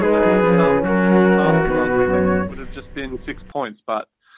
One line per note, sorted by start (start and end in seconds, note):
0.00 0.21 G#3
0.00 0.41 D#4
0.00 0.83 G#4
0.00 0.84 B4
0.24 0.43 F#3
0.41 0.64 F3
0.41 1.64 C#4
0.65 0.82 C#3
0.82 1.44 F#3
0.82 2.48 F#4
0.82 1.68 A#4
1.44 1.65 E3
1.66 1.87 D#3
1.66 2.49 B3
1.66 2.09 B4
1.87 2.07 B2
2.07 2.48 F#2
2.07 2.52 C#5